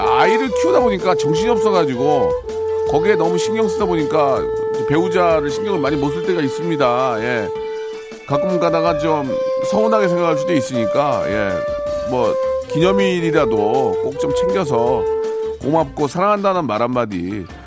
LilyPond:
\new Staff \with { instrumentName = "horn" } { \time 4/4 \tempo 4 = 123 a'4 b'4 a'2 | b'4 a'2.~ | a'1~ | a'1~ |
a'4 d''2 c''4~ | c''2 d''2~ | d''4 c''4 b'4 a'4~ | a'4 b'4 a'2 | }